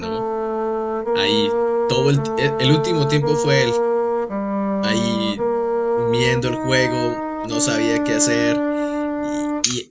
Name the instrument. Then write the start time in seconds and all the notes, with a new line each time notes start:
bassoon
0.00 A3
1.04 A#3
2.15 A3
3.20 A#3
4.29 G3
5.37 A#3
6.42 D#4
7.49 D4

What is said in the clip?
¿no? Ahí todo el, el último tiempo fue él ahí viendo el juego, no sabía qué hacer y,